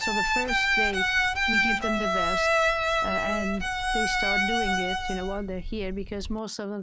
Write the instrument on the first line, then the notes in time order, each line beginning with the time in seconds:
violin
0.00 A5
0.47 G5
0.93 F#5
1.35 G5
1.81 E5
3.60 F#5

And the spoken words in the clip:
So the first day we give them the vest uh, and they start doing it, you know, while they're here because most of them,